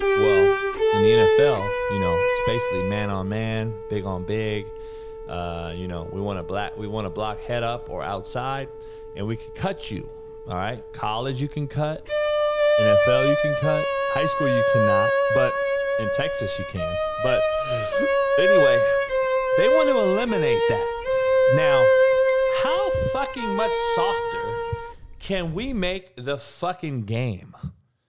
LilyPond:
\new Staff \with { instrumentName = "violin" } { \time 4/4 \tempo 4 = 77 g'4 a'4 b'2 | a'1~ | a'1~ | a'2.~ a'8 d''8~ |
d''4. cis''2~ cis''8~ | cis''4. dis''4. cis''4~ | cis''8 c''4. ais'4 c''4~ | c''2 ais'2 | }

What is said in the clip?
Well, in the NFL, you know, it's basically man on man, big on big. Uh, you know, we want to black, we want to block head up or outside, and we can cut you. All right, college you can cut, NFL you can cut, high school you cannot, but in Texas you can. But anyway, they want to eliminate that. Now, how fucking much softer can we make the fucking game?